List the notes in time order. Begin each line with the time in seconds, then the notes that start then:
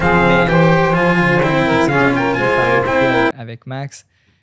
0.00 F3 C4 G#4 F5
0.46 E3 G4 C5 G5
0.93 F3 F4 G#5
1.42 C4 E4 G5
1.65 A#4
1.88 C#4 F4 G#4 F5
2.15 A#4 G5
2.34 G#3 C5 G#5
2.62 A#3
2.86 C4 E4 G5
3.10 A#4